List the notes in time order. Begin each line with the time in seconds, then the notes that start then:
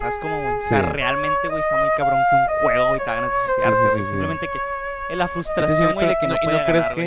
0.00 G#4
1.00 C#5
1.49 D#5
1.99 F5
2.47 D#5
2.98 C#5
3.47 C5
3.94 C#5
5.45 D#5
5.95 E5